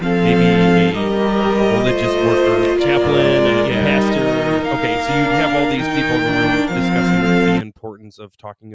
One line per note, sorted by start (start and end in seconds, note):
0.00 0.92 F3
0.00 0.92 C4
0.00 0.94 A4
0.00 0.93 F5
0.93 1.87 G3
0.93 1.86 G4
0.93 1.84 A#4
0.93 2.78 D#5
1.84 2.76 A3
1.84 3.68 F4
1.84 2.76 C5
2.76 3.22 A#3
2.76 7.17 A#4
2.76 3.71 D5
3.22 3.68 G#3
3.68 4.16 G3
3.68 5.07 D#4
3.68 4.64 D#5
4.16 4.62 D#3
4.62 5.77 A#3
4.62 5.78 F5
5.07 5.76 D4
5.78 6.68 D#3
5.78 6.24 D#4
5.78 6.67 G5
6.27 6.70 D4
6.67 7.61 F3
6.67 7.61 C4
6.67 7.59 F5
7.17 7.61 A4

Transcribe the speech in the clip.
maybe a like a religious worker. chaplain, um, a, a yeah. pastor. Okay, so you'd have all these people in the room discussing the importance of talking